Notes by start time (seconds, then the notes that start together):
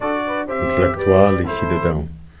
0.00 D4 F#4 A4 D5
0.26 B4
0.47 C4 G4 C5 E5
0.95 G3 B4 D5
1.44 A3 E4 A4 C5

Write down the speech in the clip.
intelectual e cidadão